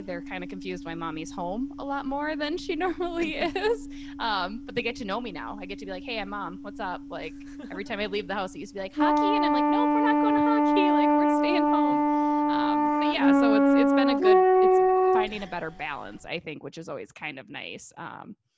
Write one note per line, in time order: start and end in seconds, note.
0.00 8.93 C#4
8.93 13.14 D4
13.15 14.20 C#4
14.20 15.25 F#4